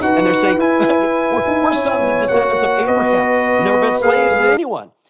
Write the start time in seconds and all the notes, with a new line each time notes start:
0.00 D#4 F#4 B4 F#5
0.56 E4 G#5
1.47 D#4
1.72 C#4 C#5
2.00 B3
2.28 A#3 F#4 F#5
2.85 B3 B4 D#5
4.00 A#3 G#4 F5
4.30 G#3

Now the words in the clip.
And they're saying, we're, we're sons and descendants of Abraham. We've never been slaves to anyone.